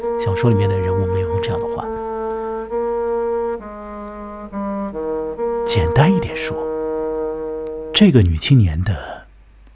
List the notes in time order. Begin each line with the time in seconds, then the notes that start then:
0.00 A#3
1.80 A3
2.69 A#3
3.59 G#3
4.51 G3
4.92 D#3
5.36 A#3
6.26 D#3